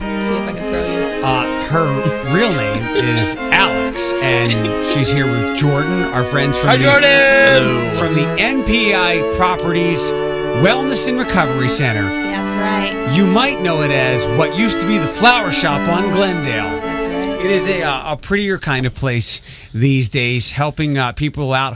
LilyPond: <<
  \new Staff \with { instrumentName = "violin" } { \time 4/4 \tempo 4 = 107 dis''1 | f''4 g''4 f''4 cis''4 | dis''4 f''4 fis''4 dis''4 | fis''4 e''2 cis''4~ |
cis''4 d''2. | e''4 fis''4 e''2 | d''2 e''4 fis''4 | e''8 fis''16 g''16 fis''4 e''8 d''4. | }
  \new Staff \with { instrumentName = "violin" } { \time 4/4 ais'4 gis'4. ais'8 c''4 | cis''8 c''8 ais'4 c''4 ais'4 | gis'2 fis'2~ | fis'4 e'4 gis'4 a'4~ |
a'1~ | a'2 b'4 a'4~ | a'1 | b'4 a'2. | }
  \new Staff \with { instrumentName = "viola" } { \time 4/4 dis'8 ais8 c'8 cis'8 dis'4 gis'4~ | gis'4 dis'4 c'4 f'4 | dis'4 cis'2 b4~ | b2 e'2~ |
e'4 fis'2. | cis'4 d'2 cis'4 | fis'2 e'4 d'8 cis'8 | d'2 cis'4 fis'4 | }
  \new Staff \with { instrumentName = "cello" } { \time 4/4 g4 gis8 ais8 c'4 gis4 | cis'4 dis'4 a4 ais4 | c'4 cis'4 ais4 b4 | dis4 gis4 e4 a4~ |
a4 d2. | a4 d'4 g4 a4 | d2 cis'4 d'4 | g4 a2 d4 | }
>>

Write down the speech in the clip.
See if I can throw you. Uh, her real name is Alex, and she's here with Jordan, our friends from Hi, the Jordan. Hello. from the NPI Properties Wellness and Recovery Center. That's right. You might know it as what used to be the Flower Shop on Glendale. That's right. It is a, uh, a prettier kind of place these days, helping uh, people out